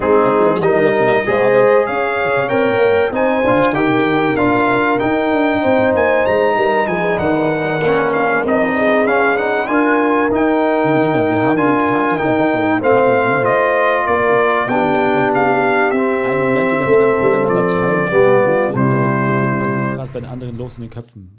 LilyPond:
<<
  \new Staff \with { instrumentName = "trumpet" } { \time 4/4 \tempo 4 = 96 gis'4 dis''2 f''4 | g''4 gis''4 g''4 f''4 | g''4. gis''8 ais''4 gis''8 fis''8~ | fis''4 f''8 dis''4 f''8 fis''8 gis''8~ |
gis''8 g''2 gis''4 g''8~ | g''8 f''4 dis''4 d''4 g''8~ | g''8 f''4 e''2~ e''8 | d''2 c''2 | }
  \new Staff \with { instrumentName = "horn" } { \time 4/4 dis'4 ais'4 c''4 cis''4~ | cis''4 c''4 ais'2~ | ais'4 c''4. ais'8 gis'8 ais'8~ | ais'2 gis'4. ais'8~ |
ais'1~ | ais'8 c''2 ais'4 g'8~ | g'2. a'4~ | a'4 g'8 f'8 e'2 | }
  \new Staff \with { instrumentName = "trombone" } { \time 4/4 c'4 dis'4 gis'2 | ais'4 dis'8 f'8 g'4 f'4 | dis'1~ | dis'8 cis'4 dis'4 cis'8 dis'8 f'8~ |
f'8 dis'2 f'4 dis'8~ | dis'8 c'4 f'2 d'8~ | d'4. c'2~ c'8~ | c'4 b4 g2 | }
  \new Staff \with { instrumentName = "tuba" } { \time 4/4 gis4 g4 gis4 cis'4 | c'8 ais8 c'8 d'8 dis'4 d'4 | dis'8 d'8 c'8 ais8 gis8 g8 f8 dis8~ | dis8 ais4 c'4 cis'4 d'8~ |
d'8 dis'2 d'4 dis'8~ | dis'8 a2 ais4 b8~ | b4. c'4. a8 g8 | f4 g4 c2 | }
>>